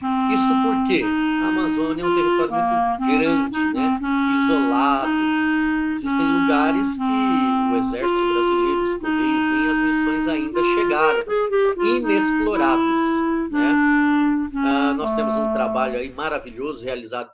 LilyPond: \new Staff \with { instrumentName = "clarinet" } { \time 4/4 \tempo 4 = 120 c'2 dis'2 | f'4 ais4 c'8 cis'8 dis'8 c'8 | cis'2 dis'2 | cis'2 c'2 |
f'2 dis'2~ | dis'4 f'4 ais'8 gis'8 g'8 f'8 | dis'4 e'2 d'4~ | d'4 cis'4 a2 | }